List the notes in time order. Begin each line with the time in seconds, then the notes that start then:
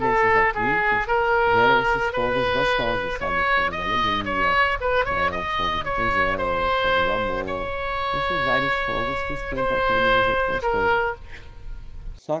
0.00 A4
0.54 G#4
1.07 A#4
2.12 B4
3.20 C#5
3.71 D#5
4.25 C#5
4.80 B4
5.05 C#5
5.31 D#5
5.84 C#5
6.37 C5
7.46 C#5
9.55 C5
10.62 A#4